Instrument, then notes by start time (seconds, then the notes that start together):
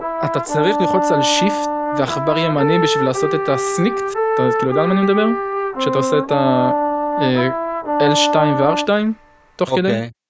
trombone
0.00 E4
0.48 D4
2.07 E4
2.57 A4
3.13 G4
4.14 A4
4.69 G4
5.74 C4
6.27 D4
7.34 E4
7.84 D4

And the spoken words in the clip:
אתה צריך ללחוץ על שיפט ועכבר ימני בשביל לעשות את הסניקט, אתה כאילו יודע על מה אני מדבר? כשאתה עושה את ה-L2 אה, ו-R2 תוך okay, כדי,